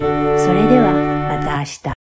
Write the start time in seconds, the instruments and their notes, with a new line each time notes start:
0.00 tuba D3, viola D4, flute F#4, clarinet A4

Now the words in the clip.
それではまた明日。